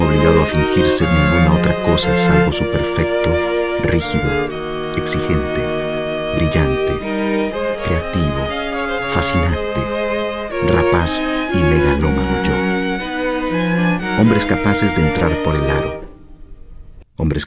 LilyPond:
<<
  \new Staff \with { instrumentName = "violin" } { \time 4/4 \tempo 4 = 120 dis''2 f''4 dis''4 | f''4 d''2. | f''4 dis''2.~ | dis''1~ |
dis''4 f''2 dis''4~ | dis''4 cis''4 gis''2 | fis''2. gis''4 | fis''8 f''2 dis''4. | }
  \new Staff \with { instrumentName = "violin" } { \time 4/4 c''4 ais'8 c''8 cis''4 c''4~ | c''4 ais'2.~ | ais'8 gis'8 fis'2.~ | fis'4 g'4 ais'4 c''8 cis''8 |
dis''4. cis''16 c''16 cis''4 c''4~ | c''4 ais'4 dis''4 cis''8 b'8 | ais'2 b'2 | ais'8 b'8 ais'2. | }
  \new Staff \with { instrumentName = "viola" } { \time 4/4 gis'4 fis'4 gis'2 | a'4 f'2. | ais1~ | ais2 dis'4 gis'4~ |
gis'1~ | gis'4 f'4 dis'4 f'4 | cis'2 dis'4. d'8 | dis'2 d'4 g'4 | }
  \new Staff \with { instrumentName = "cello" } { \time 4/4 gis4 dis'4 f4. fis8 | f4 ais2. | d4 dis2.~ | dis2 g4 gis8 ais8 |
c'8 gis8 cis'4 cis4 gis4~ | gis4 ais4 c'4 cis'4 | fis2 b4 f4 | fis8 gis8 ais2 dis4 | }
>>